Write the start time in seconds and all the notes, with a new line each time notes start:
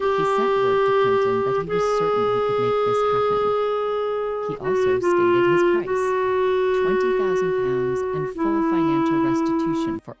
0.00 G4
1.67 G#4
4.61 F#4
4.99 F4
5.83 F#4
8.34 E4